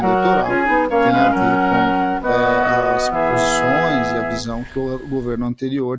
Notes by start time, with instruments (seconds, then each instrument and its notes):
0.00 bassoon F#3, clarinet F#4, oboe A#4, flute F#5
0.42 bassoon C#4, clarinet F4, oboe G#4, flute G#5
0.64 bassoon B3, clarinet D#4
0.90 bassoon A#3, clarinet C#4, oboe C#5, flute F5
1.12 bassoon G#3, oboe B4
1.31 bassoon F#3, oboe A#4, flute F#5
2.20 bassoon B3, clarinet B3, oboe F#4, flute D#5
2.69 bassoon B2
3.11 bassoon E3, oboe G#4, flute E5